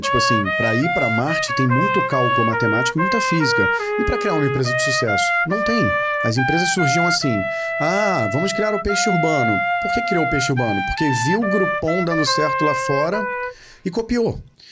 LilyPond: \new Staff \with { instrumentName = "trumpet" } { \time 4/4 \tempo 4 = 142 cis''4 dis''4 f''4 dis''8 cis''8 | c''4 cis''4 ais'4 c''4 | ais'4 gis'2 dis''4 | f''4 d''2 g''4 |
f''4 e''2.~ | e''4 f''2.~ | f''4 g''4 a''4 d''4 | e''8 d''8 c''2 b'4 | }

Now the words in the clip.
Tipo assim, para ir para Marte tem muito cálculo matemático e muita física. E para criar uma empresa de sucesso? Não tem. As empresas surgiam assim: ah, vamos criar o peixe urbano. Por que criou o peixe urbano? Porque viu o Groupon dando certo lá fora e copiou.